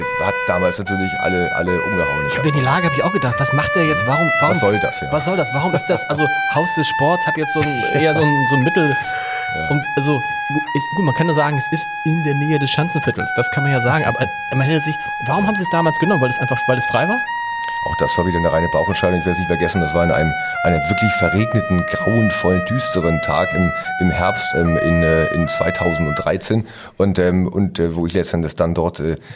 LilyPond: \new Staff \with { instrumentName = "trumpet" } { \time 4/4 \tempo 4 = 73 b'4 fis''4 b'4 cis''4 | d''4 e''8 fis''16 g''16 fis''4. g''8 | a''4 g''4 a''8 gis''8 fis''4 | gis''4 ais''4 gis''2 |
fis''4 gis''2 ais''8 gis''8~ | gis''4 ais''2 gis''4 | fis''4 f''4 dis''2 | e''4 fis''4 dis''4 e''4 | }